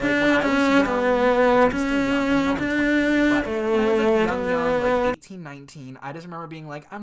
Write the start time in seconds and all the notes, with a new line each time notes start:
0.02 D4
0.42 C#4
0.85 B3
1.71 C#4
2.58 D4
3.44 A3
4.29 B3